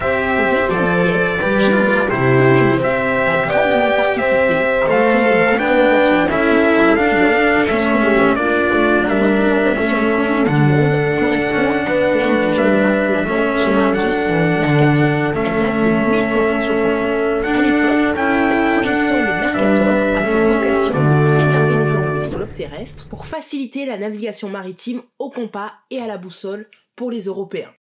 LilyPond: <<
  \new Staff \with { instrumentName = "trumpet" } { \time 4/4 \tempo 4 = 86 e''4 d''2 c''4 | e''4 g''4 e''4 f''4 | g''4 e''4 f''4 e''4 | d''4 e''2 fis''4~ |
fis''2 e''2 | fis''2 e''2~ | e''4 fis''4 g''4 fis''4 | e''2 d''2 | }
  \new Staff \with { instrumentName = "horn" } { \time 4/4 c''2 b'4 g'4 | c''4 d''4 c''2 | b'4 a'2~ a'8 g'8 | f'4 ais'4 a'2~ |
a'4 b'2 a'4~ | a'1~ | a'1 | b'4 a'8 g'8 fis'2 | }
  \new Staff \with { instrumentName = "cello" } { \time 4/4 g'4 a'4 g'8 f'8 e'4 | g'2. a'4 | d'4 e'4 d'4 cis'4 | d'2 cis'4 d'4~ |
d'2. cis'4 | d'2 cis'2~ | cis'4 d'4 e'4 d'4~ | d'4 cis'4 a2 | }
  \new Staff \with { instrumentName = "double bass" } { \time 4/4 c'4 f4 g4 c4 | c'4 b4 c'4 a4 | b4 cis'4 d'4 a4 | ais8 a8 g4 a4 d4 |
d'8 cis'8 b8 a8 g4 a8 g8 | fis8 e8 d4 a2~ | a4 d'4 cis'4 d'4 | g4 a4 d2 | }
>>